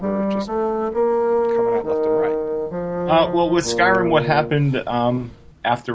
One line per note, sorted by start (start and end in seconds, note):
0.00 0.45 G3
0.46 0.91 A3
0.94 1.82 A#3
1.82 2.69 D#3
2.69 3.59 F3
3.62 4.52 A#2